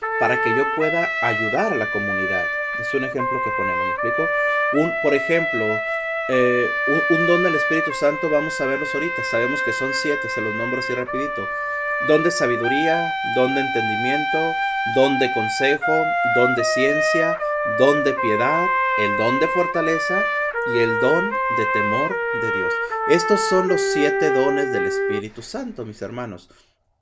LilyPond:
\new Staff \with { instrumentName = "trumpet" } { \time 4/4 \tempo 4 = 76 a'4 e''4 d''2 | c''4 d''4 e''2 | d''2 c''2~ | c''2 d''2 |
g''1 | f''4 dis''4 d''4 c''4~ | c''4 d''4 ais'4 c''4 | ais'4 a'4 g'2 | }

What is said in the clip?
para que yo pueda ayudar a la comunidad. Es un ejemplo que ponemos, ¿me explico? Un, por ejemplo, eh, un, don del Espíritu Santo, vamos a verlos ahorita. Sabemos que son siete, se los nombro así rapidito. Don de sabiduría, don de entendimiento, don de consejo, don de ciencia, don de piedad, el don de fortaleza y el don de temor de Dios. Estos son los siete dones del Espíritu Santo, mis hermanos.